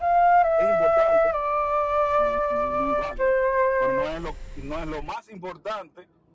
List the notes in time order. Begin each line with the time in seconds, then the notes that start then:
0.00 F5
0.43 E5
1.32 D5
3.18 C5